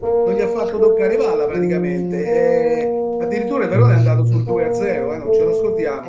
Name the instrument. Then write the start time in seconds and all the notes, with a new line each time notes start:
tuba
0.02 A#3
0.77 A3
1.52 F3
2.24 A#3
3.73 A#2
4.46 A#3
5.25 A3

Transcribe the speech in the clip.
non, gli ha fatto toccare palla praticamente. Sì, e Addirittura il Verona è andato sul 2-0, eh, non ce lo scordiamo.